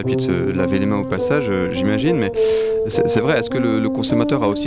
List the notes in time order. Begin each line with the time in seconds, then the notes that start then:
0.03 C3
0.56 C4
1.17 B3
1.74 C4
2.06 A#3
2.33 A3
2.93 A#3
3.50 C4
4.08 D4